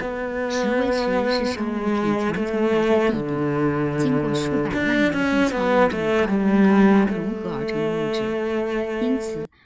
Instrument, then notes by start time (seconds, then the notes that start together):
cello
0.00 B3
1.55 G#3
2.35 A3
3.13 D3
4.73 D4
5.12 C#4
5.51 B3
5.91 A3
6.28 G3
7.08 A3